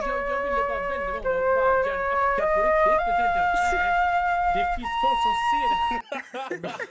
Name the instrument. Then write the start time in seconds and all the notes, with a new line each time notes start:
flute
0.00 C#5
1.24 C5
1.83 C#5
2.39 D#5
2.98 F5
4.82 A#5